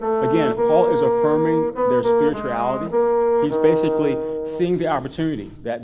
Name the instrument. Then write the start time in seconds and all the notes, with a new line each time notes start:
bassoon
0.00 A3
0.56 A#3
1.74 B3
2.02 A#3
2.31 G#3
2.91 A#3
3.48 D#3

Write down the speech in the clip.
Again, Paul is affirming their spirituality He's basically seeing the opportunity that